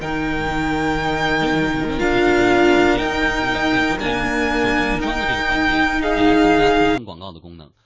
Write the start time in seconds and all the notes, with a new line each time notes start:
0.00 D#3 D#4 A#4 G5
1.97 D4 F4 F5
2.97 D#4 G5
3.99 A#3 D4 G#5
4.99 D#4 G5
6.01 G#4 F5